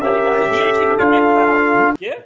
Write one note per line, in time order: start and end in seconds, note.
0.00 0.97 C#4
0.00 0.98 G4
0.00 0.48 A#4
0.00 0.97 E5
0.48 1.93 A4
0.98 1.96 D4
0.98 1.95 F4
0.98 1.95 F5